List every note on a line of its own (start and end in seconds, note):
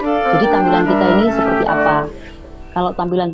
0.00 0.20 D4
0.00 0.43 A4
0.00 0.63 D5
0.00 0.42 F5
0.24 0.42 C4
0.42 0.62 A#3
0.42 1.25 D4
0.42 0.82 G5
0.63 0.84 A3
0.63 0.83 C5
0.84 1.25 G3
0.84 1.25 A#4
0.84 1.65 E5
1.25 1.66 A3
1.25 1.63 C#4
1.25 1.45 A4
1.45 1.65 G4
1.63 2.09 D3
1.63 2.03 A3
1.63 2.06 F#4
1.63 2.05 D5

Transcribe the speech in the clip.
Jadi tampilan kita ini seperti apa? Kalau tampilan